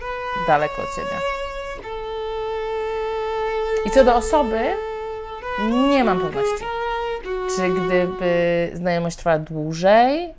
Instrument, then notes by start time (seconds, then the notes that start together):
violin
0.00 B4
0.59 C#5
1.83 A4
5.42 B4
5.71 C#5
6.02 F#4
6.33 G#4
6.60 A#4
7.24 F#4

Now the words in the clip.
daleko od siebie. I co do osoby, nie mam pewności. Czy gdyby znajomość trwała dłużej,